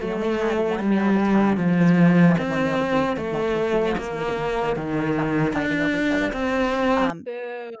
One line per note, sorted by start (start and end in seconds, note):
0.00 0.79 A3
0.79 1.56 G3
1.56 2.35 F3
2.37 3.16 C4
3.16 3.95 A3
3.97 4.76 A#3
4.76 5.53 D#3
5.53 6.32 D4
6.32 7.10 C4